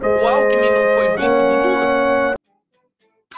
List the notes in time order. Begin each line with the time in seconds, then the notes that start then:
0.00 G#3 G#4 C5 D#5
1.17 A#3 C#4 C#5 F#5